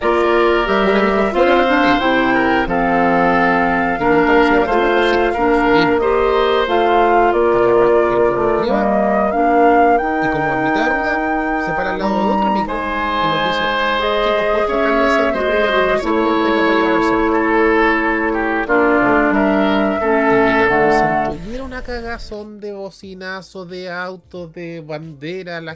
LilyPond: <<
  \new Staff \with { instrumentName = "flute" } { \time 4/4 \tempo 4 = 90 d''4 e''4 f''4 g''4 | f''1~ | f''4 dis''4 f''4 d''4~ | d''4 dis''4 f''4 g''4~ |
g''2 ais''4 gis''4~ | gis''4 dis''4 e''4 dis''4 | cis''1 | d''4 e''2 fis''4 | }
  \new Staff \with { instrumentName = "oboe" } { \time 4/4 ais'2 c''4. ais'8 | a'2 ais'4 c''4 | ais'4 c''2 ais'4~ | ais'1~ |
ais'2. c''4~ | c''2 cis''4 c''4 | cis''2 a'4. g'8 | f'4 ais'4 a'2 | }
  \new Staff \with { instrumentName = "clarinet" } { \time 4/4 f'4 g'4 f'8 d'8 e'4 | c'2 d'4 f'4 | d'4 g'4 f'2~ | f'4 ais4 d'4 dis'4~ |
dis'1~ | dis'4 gis'2 fis'16 gis'16 fis'8 | e'1 | d'2 cis'4 a4 | }
  \new Staff \with { instrumentName = "bassoon" } { \time 4/4 ais4 g4 c'4 c4 | f2 ais4 a4 | ais2 a4 ais4~ | ais8 a8 g4 ais4 dis'4~ |
dis'2 g4 gis4~ | gis2 cis'4 gis4 | a1 | ais8 a8 g4 a4 d4 | }
>>